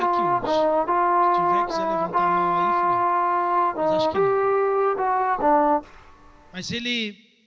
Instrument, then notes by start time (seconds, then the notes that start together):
trombone
0.00 F4
0.46 D#4
0.87 F4
1.68 E4
2.13 F4
3.75 D#4
4.14 G4
4.97 F#4
5.41 D4